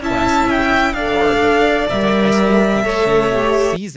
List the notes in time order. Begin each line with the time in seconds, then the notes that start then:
0.00 C#4 E4 E5 A5
0.50 G5
0.93 D4 A4 D5 F5
1.89 G3 A#4 E5
2.82 A3 A4 C#5
3.32 G4